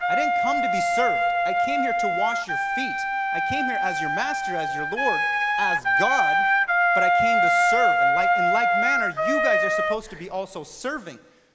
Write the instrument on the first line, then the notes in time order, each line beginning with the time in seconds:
trumpet
0.00 F5
2.47 G5
4.96 G#5
5.84 G5
6.67 F5
9.16 D#5